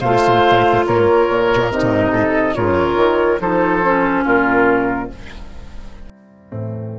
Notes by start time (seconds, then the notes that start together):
0.00 A3 F4 C5 F5
0.86 A#3 A#4 C#5
1.28 A#2
1.70 C3 D#4 D#5
2.11 A4
2.54 C#3 F4 A#4 C#5
2.95 D#3
3.40 F3 D#4 A4 C5
3.82 C#4
4.24 A#2 F4 A#4